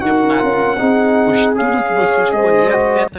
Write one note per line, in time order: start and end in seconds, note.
0.00 0.39 D#4
0.00 0.37 F#4
0.00 0.79 A#4
0.00 1.54 F#5
0.37 0.79 C#4
0.37 0.76 F4
0.78 1.56 C4
0.78 1.54 D#4
0.78 1.94 G#4
1.54 2.32 C#4
1.54 2.70 G#4
1.54 2.31 F5
1.95 2.33 C#5
2.31 3.08 G#3
2.31 3.08 C5
2.31 3.08 D#5
2.72 3.08 F#4